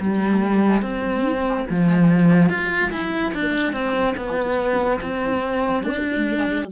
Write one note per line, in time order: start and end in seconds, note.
0.00 0.82 G3
0.82 1.65 C4
1.69 2.49 F3
2.49 2.91 F4
2.91 3.33 E4
3.33 3.72 D4
3.72 4.14 C4
4.16 5.00 B3
5.00 5.83 C4
5.83 6.65 D4